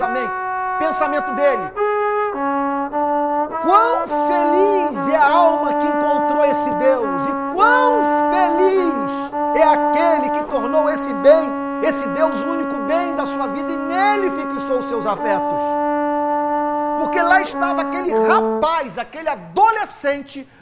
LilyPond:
\new Staff \with { instrumentName = "trombone" } { \time 4/4 \tempo 4 = 103 fis'2. gis'4 | cis'4 d'4 e'4 d'4~ | d'8 cis'8 d'2. | cis'4 d'2 cis'4 |
d'2 cis'2~ | cis'1~ | cis'2 d'2~ | d'2 cis'4 a4 | }